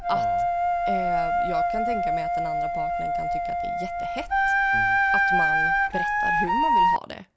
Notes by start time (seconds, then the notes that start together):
0.00 F5
4.29 G5
5.92 G#5
6.47 A#5